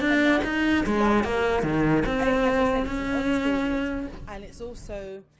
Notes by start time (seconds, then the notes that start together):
0.00 D4
0.44 D#4
0.86 G#3
1.23 A#3
1.63 D#3
2.06 C4
2.85 C#4